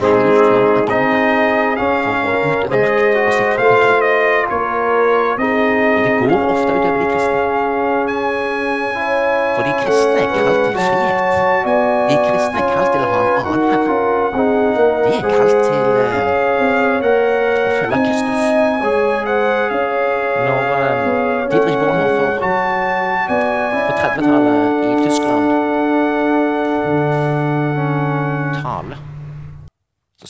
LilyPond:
<<
  \new Staff \with { instrumentName = "trumpet" } { \time 4/4 \tempo 4 = 67 gis'4 dis''4 f''4 dis''4 | f''8 dis''8 cis''4 dis''4 f''4~ | f''4 gis''2 fis''4 | a''4 gis''2 fis''4~ |
fis''2 f''4 fis''4 | gis''4. fis''8 f''2 | fis''4 a''4 gis''4 fis''4~ | fis''1 | }
  \new Staff \with { instrumentName = "horn" } { \time 4/4 dis'4 gis'4. ais'8 c''4~ | c''4 ais'4 gis'2~ | gis'2 cis''4. b'8 | cis''4 d''4 cis''8 b'8 ais'4 |
gis'8 ais'8 c''4 cis''2 | dis''4 cis''8 c''8 cis''2~ | cis''2 d''4 a'4~ | a'1 | }
  \new Staff \with { instrumentName = "trombone" } { \time 4/4 c'4 dis'4 cis'4 gis'8 fis'8 | f'2 dis'4 cis'4~ | cis'2 e'4 cis'4 | fis'2 f'4 fis'8 f'8 |
dis'4 gis'2 ais'4 | dis'4 gis'2. | cis'4 fis'4. e'8 d'4~ | d'2. cis'4 | }
  \new Staff \with { instrumentName = "tuba" } { \time 4/4 gis4 c'4 cis'4 gis4 | a4 ais4 c'4 cis'4~ | cis'2. a8 gis8 | fis4 b4 cis'4 dis'8 cis'8 |
c'8 ais8 gis4 cis'8 c'8 ais4 | c'4 gis4 cis'4. b8 | a8 gis8 fis4 b8 cis'8 d'4~ | d'2 d2 | }
>>